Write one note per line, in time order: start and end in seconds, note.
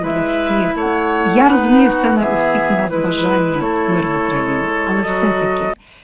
0.00 0.74 G#3
0.00 1.43 E4
0.00 0.74 B4
0.00 0.76 E5
0.74 1.46 A3
0.74 1.46 C#5
0.74 2.16 F#5
1.46 2.19 B3
1.46 2.17 D#4
1.46 1.82 B4
1.83 2.19 F#4
2.16 2.90 E3
2.16 2.88 B3
2.16 2.91 G#4
2.16 2.88 E5
2.88 3.60 G#3
2.88 5.02 E4
2.88 3.60 B4
2.88 3.62 B4
3.60 4.31 A3
3.60 5.74 A4
3.60 5.02 C#5
4.33 5.04 G#3
5.02 5.74 F#3
5.02 5.74 F#4
5.02 5.74 D#5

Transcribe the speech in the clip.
для всіх. Я розумію, все на у всіх в нас бажання мир в Україні, але все-таки,